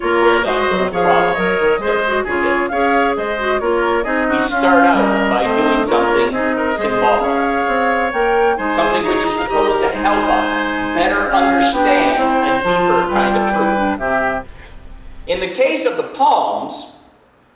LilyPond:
<<
  \new Staff \with { instrumentName = "flute" } { \time 4/4 \tempo 4 = 133 cis''4 dis''4 f''4 dis''4~ | dis''4 cis''4 f''4 dis''4 | cis''4 dis''4 f''4 dis''4~ | dis''4 cis''4 dis''2 |
f''2 g''4 gis''4 | ais''2 gis''2~ | gis''4 f''4 g''2 | a''4 g''2 e''4 | }
  \new Staff \with { instrumentName = "oboe" } { \time 4/4 ais'4 c''4 cis''2 | c''4 gis'4 cis''4 c''4 | ais'4 gis'8 fis'8 f'4 ais'4 | c''4 ais'4 gis'8 ais'8 c''4 |
cis''2. c''4 | cis''8 dis''16 f''16 dis''8 ais'8 c''2~ | c''4 gis'4 g'4 c''4~ | c''4 b'8 a'8 b'4 g'4 | }
  \new Staff \with { instrumentName = "clarinet" } { \time 4/4 f'4 fis'4 gis'4 ais'4 | gis'8 fis'8 f'4 gis'4. fis'8 | f'4 dis'4 cis'2 | c'4 f'4 dis'4 gis'4~ |
gis'2 ais'4 dis'8 gis'8~ | gis'4 g'4 dis'2~ | dis'4 cis'4 d'4 e'4 | f'2 e'8 d'8 c'4 | }
  \new Staff \with { instrumentName = "bassoon" } { \time 4/4 ais4 gis8 fis8 f4 fis8 dis8 | gis4 cis4 cis'4 gis4 | ais4 c'4 cis'4 g4 | a4 ais4 c'4 gis4 |
cis'4 c'4 ais4 gis4 | dis'4 dis4 gis2~ | gis4 cis'4 b4 c'4 | f4 g2 c4 | }
>>